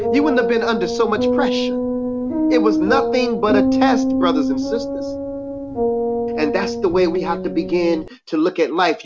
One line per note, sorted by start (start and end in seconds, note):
0.00 1.15 A#3
1.16 2.30 B3
2.30 2.87 D#4
2.87 3.45 A#3
3.49 4.61 C4
4.61 5.75 C#4
5.75 6.90 A#3
6.91 8.06 F#3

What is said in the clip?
You wouldn't have been under so much pressure. It was nothing but a test, brothers and sisters. And that's the way we have to begin to look at life.